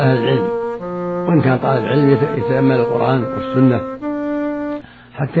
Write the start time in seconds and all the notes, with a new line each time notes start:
0.00 A#3
0.78 F3
1.60 A3
2.37 A#3
3.18 C4
4.00 D4